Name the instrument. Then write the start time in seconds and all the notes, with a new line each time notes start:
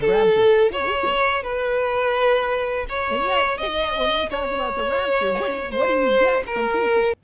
violin
0.00 A4
0.72 C#5
1.43 B4
2.88 C#5
3.57 D#5
4.30 C#5
5.71 C5
6.46 A#4